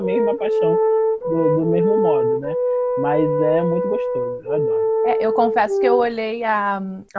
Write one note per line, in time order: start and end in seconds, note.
0.00 0.38 A#4
0.38 1.19 A4
1.21 1.61 B4
1.61 2.43 A4
2.43 4.45 B4
4.45 5.65 A4
5.65 6.06 G4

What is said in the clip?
mesma paixão, do, do mesmo modo, né? Mas é muito gostoso, eu adoro. É, eu confesso que eu olhei a, a